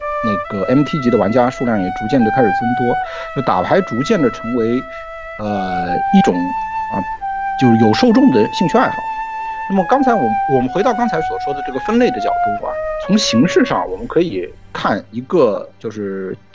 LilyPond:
\new Staff \with { instrumentName = "flute" } { \time 4/4 \tempo 4 = 138 d''4 e''2. | fis''4 g''4 fis''4 e''4~ | e''1~ | e''8 fis''4 g''4 a''4.~ |
a''8 g''2 a''4.~ | a''2~ a''8 gis''8 g''4~ | g''8 fis''2~ fis''8 gis''8 fis''8 | f''4 dis''4 cis''2 | }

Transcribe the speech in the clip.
那个 MT 级的玩家数量也逐渐的开始增多，就打牌逐渐的成为呃一种啊，就是有受众的兴趣爱好。那么刚才我我们回到刚才所说的这个分类的角度啊，从形式上我们可以看一个就是